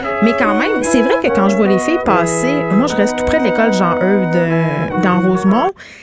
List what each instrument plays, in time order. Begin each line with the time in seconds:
0.00 tuba C#4, trombone G#4, horn C#5, trumpet E5
0.43 tuba D#4, trombone F#4, trumpet F#5
0.63 horn B4
0.82 trombone E4, tuba E4, trumpet G#5
1.23 tuba A#3, trombone C#4, horn C#5, trumpet F#5
1.46 trumpet E5
1.62 tuba B3, trombone F#4, horn B4, trumpet D#5
2.05 tuba E3, trombone G#4, trumpet E5
2.88 tuba B3, trombone D#4, trumpet F#5
4.46 tuba E3, trombone E4, trumpet G#5
4.89 tuba D#3, trombone F#4, trumpet F#5
5.11 tuba E3
5.30 tuba F#3, horn A#4, trumpet C#5
5.47 trombone E4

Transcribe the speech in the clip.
Mais quand même, c'est vrai que quand je vois les filles passer, moi, je reste tout près de l'école Jean-Eudes euh, dans Rosemont.